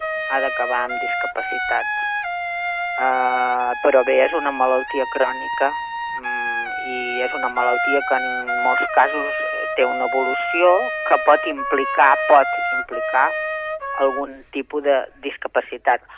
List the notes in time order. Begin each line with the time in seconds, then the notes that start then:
0.00 D#5
0.88 F5
1.36 F#5
1.79 G#5
2.23 F5
3.12 F#5
3.59 G#5
4.87 A#5
6.23 G#5
6.65 F#5
7.55 F5
7.99 F#5
8.46 F5
8.88 D#5
9.79 F5
10.65 D#5
11.56 C#5
12.00 D#5
12.40 F5
12.91 D#5
13.79 C#5